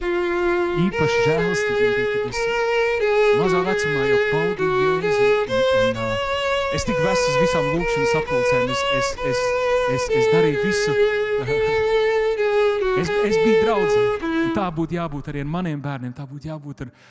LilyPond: \new Staff \with { instrumentName = "violin" } { \time 4/4 \tempo 4 = 131 f'2 ais'4 gis'4~ | gis'4 ais'4. gis'4 fis'8 | gis'2 fis'4 gis'4 | c''4 cis''2 b'4~ |
b'4 ais'4 b'4 cis''4 | b'2 a'4 gis'4~ | gis'4 a'2 gis'4 | fis'8 gis'8 a'4 gis'4 e'4 | }